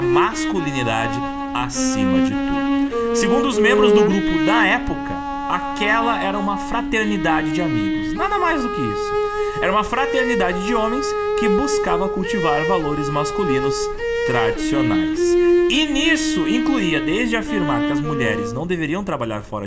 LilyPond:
\new Staff \with { instrumentName = "viola" } { \time 4/4 \tempo 4 = 103 f'8 dis'8 cis'2 c'4 | cis'4 ais4 gis4 dis'4 | cis'1 | dis'2 gis'2~ |
gis'4 ais'4 gis'2~ | gis'4 ais'4 gis'2 | ais'4 dis'4 f'4 dis'4~ | dis'2 d'4 ais4 | }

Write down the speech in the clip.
masculinidade acima de tudo. Segundo os membros do grupo da época, aquela era uma fraternidade de amigos. Nada mais do que isso. Era uma fraternidade de homens que buscava cultivar valores masculinos tradicionais. E nisso incluía desde afirmar que as mulheres não deveriam trabalhar fora